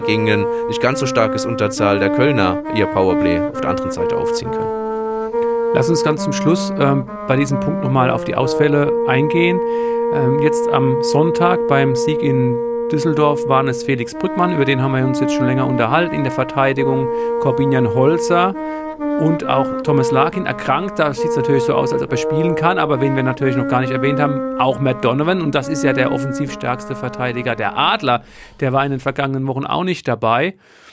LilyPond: \new Staff \with { instrumentName = "bassoon" } { \time 4/4 \tempo 4 = 68 ais4 c'4 d'4 dis'8 d'8 | c'8 ais8 a4 ais4 g4 | gis8 g8 f8 dis8 ais2~ | ais1 |
dis'4 d'4 dis'4 ais4~ | ais4 dis'8 d'8 c'8 ais8 gis4 | ais4 dis4 dis'8 cis'8 c'4 | gis4 cis'4 gis2 | }